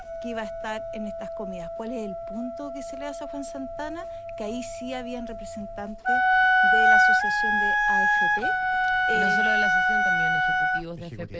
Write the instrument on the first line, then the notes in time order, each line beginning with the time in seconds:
clarinet
0.00 E5
6.04 F#5
7.19 G#5
8.41 F#5